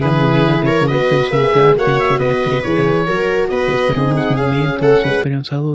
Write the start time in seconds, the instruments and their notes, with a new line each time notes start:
0.00 tuba E3, horn E4, viola G#4, oboe B4
0.64 viola A#4, oboe C#5
0.87 tuba B3, horn F#4, viola B4, oboe D#5
1.30 tuba A#3, horn G#4, oboe E5
1.54 tuba G#3
1.75 tuba A#3, horn F#4, viola C#5, oboe F#5
1.99 oboe E5
2.18 tuba B3, viola B4, oboe D#5
2.62 tuba E3, horn G#4, oboe C#5
3.05 tuba F#3, horn F#4, viola A#4
3.48 tuba B3, viola B4, oboe D#5
3.93 tuba C4, horn D#4, viola G#4
4.16 oboe F#5
4.35 tuba C#4, horn C#4, oboe F5
4.81 tuba A3, viola A4, oboe F#5
5.03 tuba G#3, viola B4